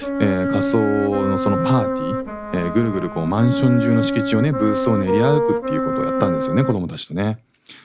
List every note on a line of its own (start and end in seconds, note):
0.00 1.10 C#4
1.10 2.23 C4
2.25 3.35 G#3
3.35 4.48 C#4
4.51 5.05 C4
5.05 5.60 A#3
5.60 6.74 C4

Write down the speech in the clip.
えー仮装のそのパーティー、えーぐるぐるこうマンション中の敷地をねブースを練り歩くっていうことをやったんですよね子供たちとね。